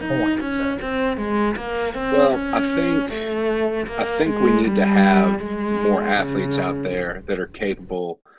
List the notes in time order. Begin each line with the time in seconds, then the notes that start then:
0.00 D#4
0.40 C#4
0.81 C4
1.16 G#3
1.56 A#3
1.94 C4
2.33 C#4
3.09 A3
3.86 A#3
4.25 G#3
4.66 G3
5.38 G#3
6.16 C#3